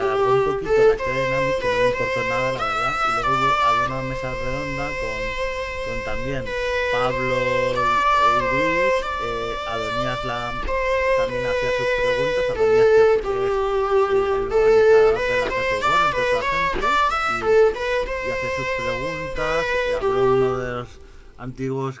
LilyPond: \new Staff \with { instrumentName = "viola" } { \time 4/4 \tempo 4 = 93 g'4 a'8 c''4 b'8 c''4 | e''4 d''4 c''2~ | c''2 b'4 c''4 | d''4 c''4 d''2~ |
d''8 c''4 b'2 a'8~ | a'8 g'2 a'4 b'8 | c''8 d''8 b'8 cis''8 d''8 e''8 a'8 b'8 | c''2 b'4 g'4 | }